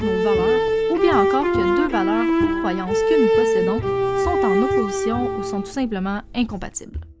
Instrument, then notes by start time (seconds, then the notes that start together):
violin
0.00 A4
0.97 G4
1.42 F4
1.90 E4
2.86 A4
3.81 G4